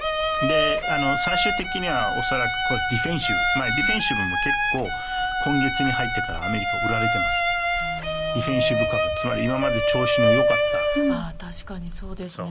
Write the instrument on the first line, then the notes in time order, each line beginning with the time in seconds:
violin
0.00 D#5
0.81 F5
1.64 F#5
3.21 F5
3.61 F#5
3.99 G#5
4.84 F#5
6.40 F5
8.03 D#5
9.60 D5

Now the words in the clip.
であの最終的にはおそらくこれディフェンシブ、まあ、ディフェンシブも結構今月に入ってからアメリカ売られてます。ディフェンシブ株。つまり今まで調子の良かった、うん、あ確かにそうですね。